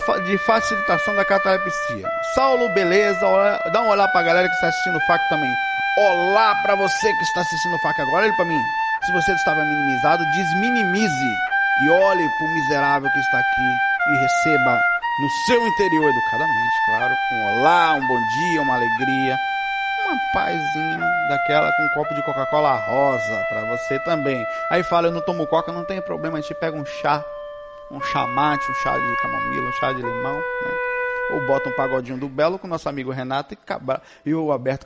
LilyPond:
\new Staff \with { instrumentName = "trumpet" } { \time 4/4 \tempo 4 = 60 d''2 e''2 | fis''4 g''2 a''4~ | a''4 g''2 fis''8 g''8 | a''4 g''4 f''4 ais''4 |
a''4 g''4 a''4 g''4~ | g''4 f''4 e''2~ | e''4 d''2. | cis''2 b'2 | }